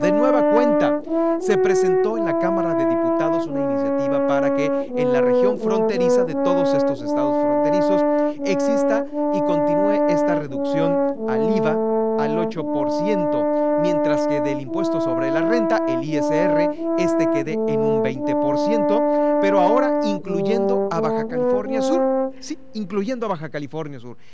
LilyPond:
\new Staff \with { instrumentName = "horn" } { \time 4/4 \tempo 4 = 86 d'4. e'8 fis'4 e'4~ | e'4 cis'2 b4 | a8 b8 cis'4 d'2 | cis'4 d'2 cis'4 |
a2 d'2~ | d'4 e'2 d'4 | e'4 a4 d'2~ | d'4 g4 a8 b8 c'4 | }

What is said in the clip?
De nueva cuenta, se presentó en la Cámara de Diputados una iniciativa para que en la región fronteriza de todos estos estados fronterizos exista y continúe esta reducción al IVA al 8%, mientras que del impuesto sobre la renta, el ISR, este quede en un 20%, pero ahora incluyendo a Baja California Sur Sí, incluyendo a Baja California Sur.